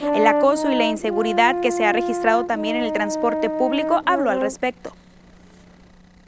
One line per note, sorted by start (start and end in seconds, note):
0.00 0.48 D4
0.48 0.98 D#4
1.02 2.51 F4
2.51 4.02 D#4
4.03 4.26 C#4
4.26 4.51 C4